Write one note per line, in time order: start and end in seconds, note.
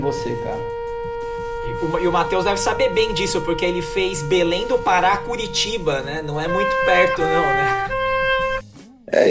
0.00 6.43 A#4
6.46 7.18 C5
7.18 7.89 G4
7.89 8.60 C5